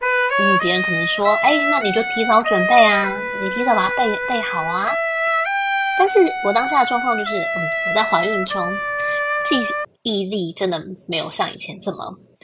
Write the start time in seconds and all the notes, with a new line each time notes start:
0.01 B4
0.29 C#5
0.60 D#5
1.24 E5
1.81 F#5
2.44 D#5
3.03 B4
4.85 E5
5.45 G5
6.06 F#5
7.25 E5
8.49 D5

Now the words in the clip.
嗯，别人可能说：“哎，那你就提早准备啊，你提早把它备备好啊。”但是我当下的状况就是，嗯，我在怀孕中，记忆力真的没有像以前这么